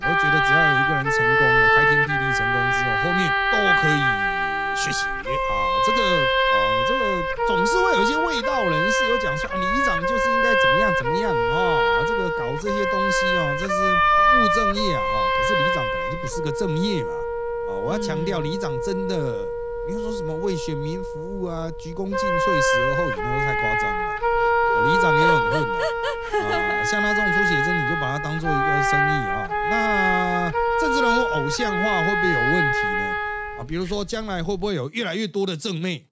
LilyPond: \new Staff \with { instrumentName = "oboe" } { \time 4/4 \tempo 4 = 57 g'4 a'4 g'2~ | g'4 c''2 ais'4 | c''4 cis''8 c''4 ais'4. | c''4 d''4 c''4. ais'8~ |
ais'1~ | ais'4 c''4 gis'4 ais'4~ | ais'4 gis'2 g'4 | gis'4 ais'4 gis'2 | }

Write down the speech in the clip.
我觉得只要有一个人成功了，开天辟地成功之后，后面都可以。学习啊，这个啊，这个总是会有一些味道人士会讲说啊，里长就是应该怎么样怎么样啊，这个搞这些东西啊，这是不务正业啊，哈。可是里长本来就不是个正业嘛，啊，我要强调，里长真的，你要说什么为选民服务啊，鞠躬尽瘁，死而后已，那都太夸张了呃里长也很混的啊。像他这种出写真，你就把他当做一个生意啊。那政治人物偶像化会不会有问题呢？啊，比如说将来会不会有越来越多的正妹？